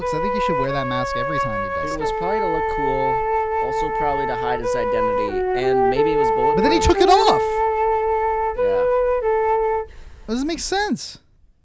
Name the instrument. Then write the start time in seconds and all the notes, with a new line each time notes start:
flute
0.00 B4
0.67 C#5
1.99 A4
4.62 B4
5.27 F#4
5.61 G4
5.95 A4
6.93 G4
7.23 A4
8.56 B4
9.21 A4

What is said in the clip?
Because I think he should wear that mask every time he does. It was probably to look cool, also probably to hide his identity, and maybe it was bulletproof. but then he took it off. Yeah. That doesn't make sense.